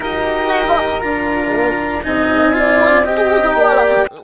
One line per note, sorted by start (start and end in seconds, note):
0.00 1.01 D#4
0.00 0.99 G4
0.00 2.03 A#4
0.00 1.01 D#5
0.99 2.05 D4
0.99 2.01 F4
0.99 2.02 A#5
2.03 3.54 C4
2.03 2.53 D#4
2.03 2.55 D#5
2.03 3.04 G#5
2.53 3.04 F4
2.53 3.04 D5
3.04 4.06 G4
3.04 3.55 D#5
3.04 4.06 G5
3.54 4.05 A#3
3.54 4.07 D5